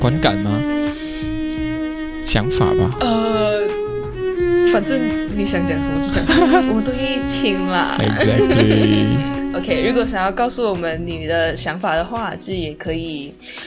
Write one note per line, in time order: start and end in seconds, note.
0.00 0.48 D#4
0.48 0.95 D4
0.95 2.40 D#4
2.40 2.89 F#4
2.91 4.12 G#4
4.14 4.35 F#4
4.35 4.80 F4
4.80 5.29 D#4
5.35 6.27 C#4
6.27 6.75 C4
6.75 8.20 C#4
8.21 8.70 C4
8.70 9.66 C#4
9.66 10.14 C4